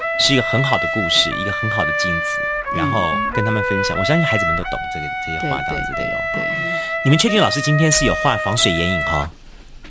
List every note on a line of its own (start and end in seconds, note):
0.00 1.31 E5
1.31 2.63 D5
2.64 3.30 C#5
3.33 3.94 B4
3.94 4.60 E5
4.64 5.92 F#5
5.92 7.24 E5
7.26 8.57 D#5
8.57 9.23 E5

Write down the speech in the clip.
是一个很好的故事，一个很好的镜子，然后跟他们分享。嗯、我相信孩子们都懂这个这些话，这样子的哟。对，你们确定老师今天是有画防水眼影哈？